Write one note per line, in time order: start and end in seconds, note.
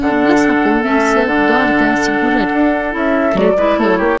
0.00 0.85 D3
0.00 0.83 D4
0.00 3.57 A4
0.00 0.83 F#5
0.83 1.25 A3
0.83 1.25 C#4
0.83 1.25 E5
1.25 2.51 D3
1.25 2.91 D4
1.25 2.94 F#5
2.53 2.94 D4
2.91 3.34 C#4
2.91 3.33 E4
2.91 3.37 E5
3.33 3.55 F#3
3.33 3.54 F#4
3.33 3.79 D5
3.56 3.77 G#3
3.56 4.17 E4
3.56 3.78 B4
3.77 3.98 A3
3.77 3.98 A4
3.77 4.17 C#5
3.98 4.17 A#3
3.98 4.17 G4